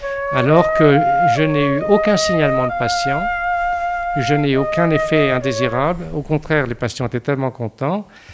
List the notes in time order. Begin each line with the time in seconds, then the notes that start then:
0.00 C#5
0.45 D#5
0.91 F5
1.35 C#5
1.79 D#5
2.68 F5
4.52 D#5
5.40 C#5